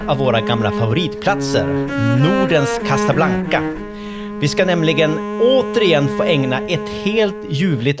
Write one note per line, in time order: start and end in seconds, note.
0.00 1.25 G#3
1.27 1.88 C#3
1.88 2.19 C#4
2.19 2.49 C4
2.49 2.80 A#3
2.80 3.12 G#3
3.14 3.44 F#3
3.44 3.76 D#3
3.76 7.83 G#3